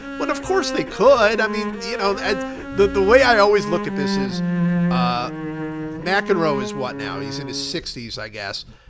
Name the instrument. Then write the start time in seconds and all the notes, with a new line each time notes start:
cello
0.00 C#4
0.43 C4
0.89 A#3
1.31 G#3
1.74 A#3
2.12 C4
2.61 C#4
3.45 G#3
3.88 G3
4.29 F3
5.14 D#3
6.04 G#3
6.86 C#3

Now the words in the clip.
But of course they could. I mean, you know, the the way I always look at this is, uh, McEnroe is what now? He's in his sixties, I guess.